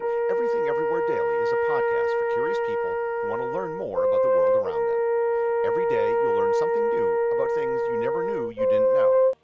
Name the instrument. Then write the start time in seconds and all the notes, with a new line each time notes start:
horn
0.00 A#4
3.93 C5
4.64 A#4
8.57 C5